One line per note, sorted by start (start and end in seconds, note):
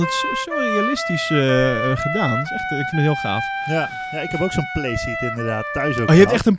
0.00 0.49 C5
0.49 0.95 D5
0.95 1.44 E5
1.47 1.95 D5
1.95 2.44 E5
2.45 2.92 F#5
2.92 3.90 G5
3.90 4.87 F#5
4.87 5.35 E5
5.37 6.35 D5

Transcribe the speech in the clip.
Het is zo, realistisch gedaan. Het is echt, ik vind het heel gaaf. Ja, ja ik heb ook zo'n playseat inderdaad thuis ook Oh, je hebt echt een